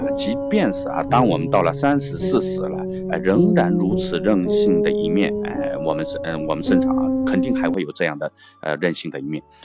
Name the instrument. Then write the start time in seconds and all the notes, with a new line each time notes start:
tuba
0.00 C#4
1.09 C#3
2.20 F#3
3.33 F3
3.89 F#3
4.44 G#3
5.54 C#4
6.66 C4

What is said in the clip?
即便是啊，当我们到了三十四十了，呃，仍然如此任性的一面，哎，我们是嗯，我们身上啊，肯定还会有这样的呃任性的一面。